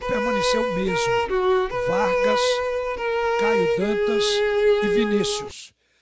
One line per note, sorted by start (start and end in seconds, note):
0.01 0.85 B4
0.86 1.28 A#4
1.29 1.70 F#4
1.70 2.97 B4
2.97 3.79 A#4
3.79 5.48 G#4